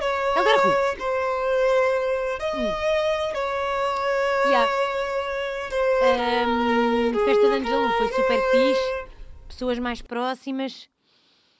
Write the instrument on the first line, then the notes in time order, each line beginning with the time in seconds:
violin
0.00 C#5
0.99 C5
2.39 D#5
3.34 C#5
5.70 C5
6.17 A#4
7.12 G#4
7.63 A#4
8.11 C5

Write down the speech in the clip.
Ele era Rui. Hum. Yeah. Um, festa de Lu foi super fixe. Pessoas mais próximas.